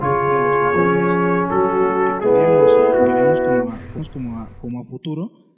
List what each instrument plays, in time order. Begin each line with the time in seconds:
0.00 tuba C#3, trombone F4, horn G#4, trumpet C#5
0.73 tuba F3, trombone C#4
1.49 tuba F#3, horn F#4, trumpet A4
2.20 tuba G#3, trombone B3, horn E4, trumpet G#4
2.58 tuba A3
2.93 tuba B3, trumpet F#4